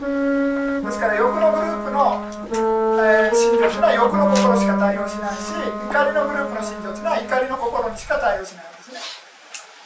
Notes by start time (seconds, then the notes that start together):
0.00 C#4
0.82 G#3
2.50 A3
3.29 A#3
3.71 G#3
4.11 G3
4.94 G#3